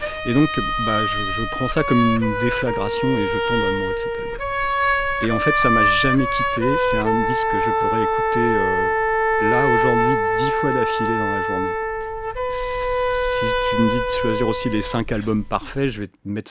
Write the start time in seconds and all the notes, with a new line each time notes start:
0.00 D#5
1.75 C#5
2.21 B4
2.65 A#4
4.38 C#5
5.29 D5
6.17 C#5
6.60 B4
7.04 A4
12.35 B4